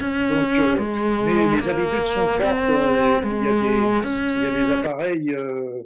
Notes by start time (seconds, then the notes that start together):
0.00 C#4
0.77 G#3
1.59 A#3
2.43 C4
3.23 G#3
4.03 C#4